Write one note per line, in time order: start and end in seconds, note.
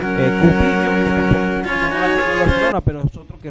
0.00 1.64 F#3
0.00 1.64 C#4
0.00 1.64 A#4
0.00 1.65 F#5
1.64 1.91 C#4
1.64 1.90 F4
1.64 2.47 C#5
1.64 2.72 G#5
1.90 2.18 D#4
1.90 2.17 F#4
2.18 2.45 F4
2.18 2.47 G#4
2.45 2.72 C#4
2.45 2.72 F4
2.45 2.72 C5